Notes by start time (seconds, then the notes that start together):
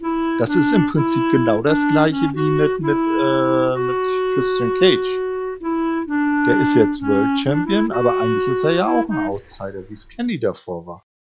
0.00 E4
0.45 D4
0.93 E4
1.62 D4
2.08 C#4
2.33 F#4
2.79 E4
3.71 F#4
5.60 E4
6.06 D4
6.97 C#4
7.44 D4
7.65 E4
7.89 F#4
8.82 E4
9.06 D#4